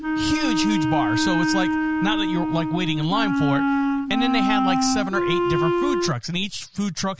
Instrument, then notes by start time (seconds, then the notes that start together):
clarinet
0.00 D#4
3.09 C#4
4.07 C4
5.11 F4